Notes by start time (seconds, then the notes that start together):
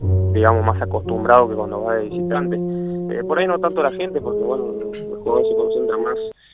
0.00 F#2
1.04 F#3
2.10 F3
3.15 F#3
4.21 G#3
5.26 A3